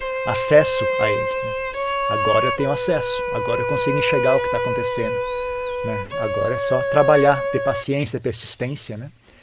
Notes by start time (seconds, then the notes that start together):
0.00 C5
1.73 C#5
2.58 B4
6.10 C#5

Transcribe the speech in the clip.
acesso a ele. Né? Agora eu tenho acesso, agora eu consigo enxergar o que está acontecendo. Né? Agora é só trabalhar, ter paciência, persistência né?